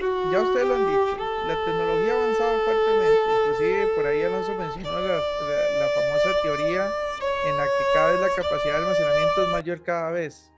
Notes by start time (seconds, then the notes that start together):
0.00 F#4
0.60 G4
1.17 A4
4.84 D5
7.20 C#5
8.42 D5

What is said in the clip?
ya ustedes lo han dicho, la tecnología ha avanzado fuertemente, inclusive por ahí Alonso mencionó la, la, famosa teoría en la que cada vez la capacidad de almacenamiento es mayor cada vez.